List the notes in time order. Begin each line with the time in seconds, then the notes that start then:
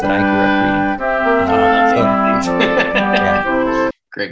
0.00 G3 D4 B4 G5
0.97 C4 G4 E5
1.24 A#3
1.45 A3 A4 F5
1.95 G3 E4 E5
2.42 F3 A4 D5
2.92 G3 B3 G4
3.43 C3 E4 C5
3.65 A4